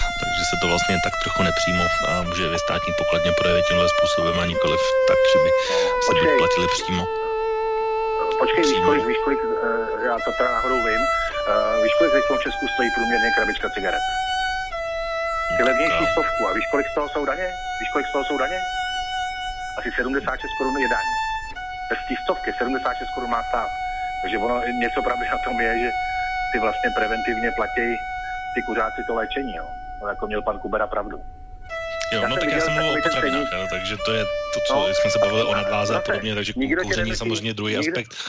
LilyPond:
\new Staff \with { instrumentName = "violin" } { \time 4/4 \tempo 4 = 53 f''4 e''4 d''2 | c''4 b'4 a'2~ | a'4 e''4 d''4 g''4 | fis''4 e''2 fis''4~ |
fis''2 a''4 fis''4~ | fis''1~ | fis''1 | e''2 d''2 | }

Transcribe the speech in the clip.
takže se to vlastně tak trochu nepřímo a může ve státní pokladně projevit tímhle způsobem a nikoliv tak, že by no, se buď platili přímo. Počkej, víš kolik, víš kolik, uh, já to teda náhodou vím, uh, víš kolik teď v Česku stojí průměrně krabička cigaret? Ty levnější stovku. A víš, kolik z toho jsou daně? Víš, kolik z toho jsou daně? Asi 76 korun je daň. Bez té stovky 76 korun má stát. Takže ono něco pravdy na tom je, že ty vlastně preventivně platí ty kuřáci to léčení. Jo. To jako měl pan Kubera pravdu. Jo, já no tak já jsem mluvil o potravinách, jo, takže to je to, co no, jsme se bavili o nadváze a podobně, takže kouření je samozřejmě druhý nikdo, aspekt.